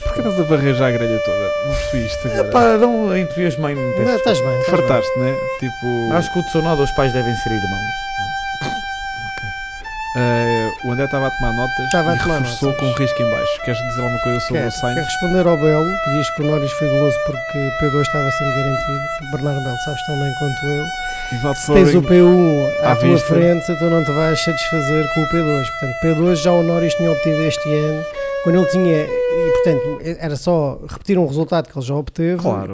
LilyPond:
\new Staff \with { instrumentName = "violin" } { \time 4/4 \tempo 4 = 64 d''1 | c''2 g''2~ | g''2~ g''8 a''4 g''8~ | g''4. d''4 e''4 fis''8~ |
fis''8 e''4 d''4 e''4.~ | e''8 fis''2. d''8~ | d''4 e''2. | d''2 cis''4 b'4 | }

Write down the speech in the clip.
Porquê estás a varrer já a grelha toda? Não percebi isto agora. Epá, Não, estás bem. Te estás bem. fartaste, né? Tipo. Acho que o Tsunoda, os pais devem ser irmãos. Pronto. Eh, o André estava a tomar notas Estava e tomar reforçou notas. com um risco em baixo. Queres dizer alguma coisa sobre Quer, o Sainz? quer responder ao Belo, que diz que o Norris foi goloso porque P2 estava sempre garantido. Bernardo Belo, sabes tão bem quanto eu. Se tens o throwing- P1 à, à tua vista. frente, tu não te vais satisfazer com o P2. Portanto, P2 já o Norris tinha obtido este ano, quando ele tinha, e portanto era só repetir um resultado que ele já obteve, Claro.